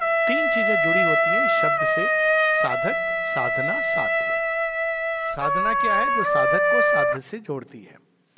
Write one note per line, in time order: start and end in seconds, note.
0.00 1.78 E5
1.78 2.67 D#5
2.69 5.38 E5
5.40 6.24 C#5
6.24 7.14 D5